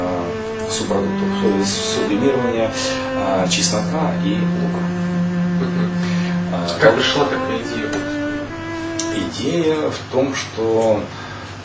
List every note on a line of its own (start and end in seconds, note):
0.00 0.85 A3
0.86 1.71 G3
1.71 2.11 A3
2.11 2.54 B3
2.57 3.38 C4
3.38 6.76 F3
6.77 7.61 C4
7.61 8.46 D4
8.48 9.30 E4